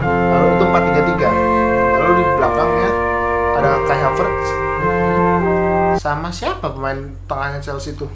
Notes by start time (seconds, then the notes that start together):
0.00 F3 C4 A4 F5
1.18 A3 F4 C5
2.40 A#3 A#4 D5
3.59 D#3 G4 C5
4.80 F3 F4 A4
5.40 D#4 G4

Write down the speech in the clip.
Lalu itu 4-3-3. Hmm. Lalu di belakangnya ada Kai Havertz Hmm? sama siapa pemain tengahnya Chelsea itu?